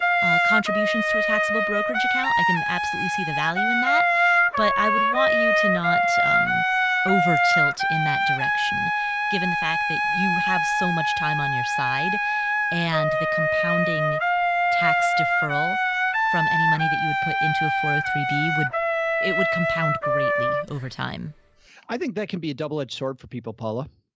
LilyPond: \new Staff \with { instrumentName = "trumpet" } { \time 4/4 \tempo 4 = 93 f''4 dis''2 fis''8 ais''8 | gis''4. fis''8 f''4 cis''4 | dis''4 f''4 fis''4 f''4 | g''4 gis''2.~ |
gis''1 | dis''2 f''2 | fis''4 a''4 g''2 | fis''4 e''2 d''4 | }